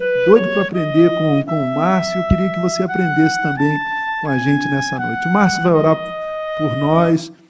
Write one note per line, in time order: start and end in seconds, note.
0.00 0.34 B4
0.34 0.70 C#5
0.72 1.44 D#5
1.46 2.87 E5
2.87 3.56 F#5
3.56 4.26 A5
4.26 4.97 G#5
4.97 5.69 F#5
5.72 7.13 D#5